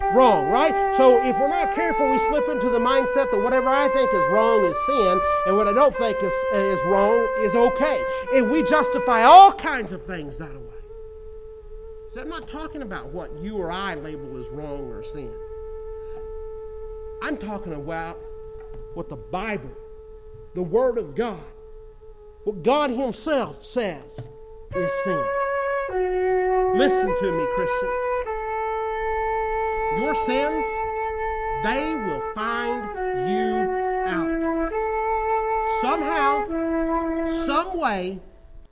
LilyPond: \new Staff \with { instrumentName = "flute" } { \time 4/4 \tempo 4 = 51 g'4. a'8 b'4 c''4 | d''4 c''2 b'4 | a'1~ | a'1~ |
a'1~ | a'4 cis''4 fis'4 b'4 | a'2.~ a'8 gis'8 | fis'4 e'8 a'4 gis'8 e'4 | }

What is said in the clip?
wrong, right? So if we're not careful, we slip into the mindset that whatever I think is wrong is sin, and what I don't think is, is wrong is okay. And we justify all kinds of things that way. So I'm not talking about what you or I label as wrong or sin. I'm talking about what the Bible the Word of God, what God Himself says is sin. Listen to me, Christians. Your sins, they will find you out. Somehow, some way,